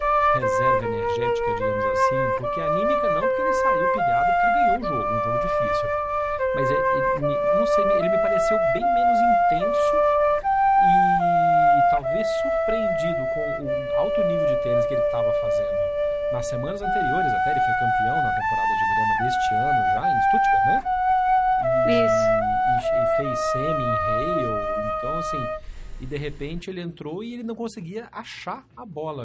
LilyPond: \new Staff \with { instrumentName = "flute" } { \time 4/4 \tempo 4 = 75 d''8 c''8 ais'4 c''4 d''4 | c''4 f''4 d''2 | c''4 d''4 e''4 f''4 | d''4 g''4 f''4 e''4~ |
e''4 d''2.~ | d''4 fis''2 a''4 | fis''4 g''4 fis''4 e''4 | fis''8 e''8 dis''2. | }